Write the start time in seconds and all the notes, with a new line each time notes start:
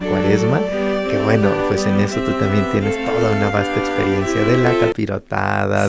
0.00 F#3 D4 A4 D5
0.34 A3
0.70 G3 B3 G4
1.02 C4
1.09 A3
1.40 B3 D4
1.75 G3 B3
2.10 C4 E5
2.47 B3
2.80 A3 A4 F5
3.53 B3 D4 G4
4.21 C4 E4 E5
4.61 F4 A4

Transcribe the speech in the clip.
cuaresma, que bueno, pues en eso tú también tienes toda una vasta experiencia de la capirotada,